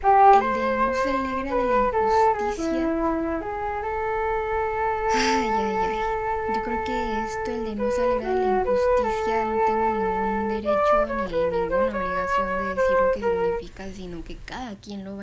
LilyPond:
\new Staff \with { instrumentName = "flute" } { \time 4/4 \tempo 4 = 141 g'4 c''2~ c''8 b'8~ | b'8 a'4 gis'8 e'2 | gis'4 a'2.~ | a'1~ |
a'2~ a'16 b'4 fis'8.~ | fis'16 b'4 a'2~ a'8.~ | a'4 d''4 cis''8 b'8 ais'8 c''8 | cis''2 c''4 ais'4 | }